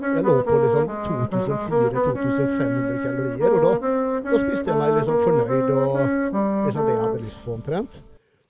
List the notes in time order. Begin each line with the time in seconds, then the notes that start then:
0.00 C#4
0.23 B3
0.45 A#3
0.86 G#3
1.30 F#3
1.48 G#3
1.69 A#3
1.94 B3
2.13 C#4
3.39 A#3
3.80 C4
4.23 C#4
4.65 A3
5.06 A#3
5.46 C4
5.93 C#4
6.31 G3
6.73 A3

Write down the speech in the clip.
Jeg lå på liksom 2400-2500 kalorier, og da, da spiste jeg meg liksom fornøyd og liksom det jeg hadde lyst på, omtrent.